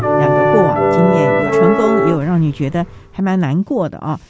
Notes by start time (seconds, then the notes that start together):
0.00 D3 D4 F#4 D5
0.74 G3 B4 E5
1.45 A3 C#4 A4
1.82 G4